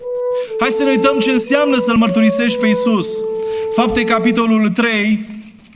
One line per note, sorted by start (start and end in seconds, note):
0.00 0.46 B4
0.46 1.46 A4
1.46 1.95 B4
1.97 2.46 C#5
2.46 2.95 B4
2.96 4.45 A4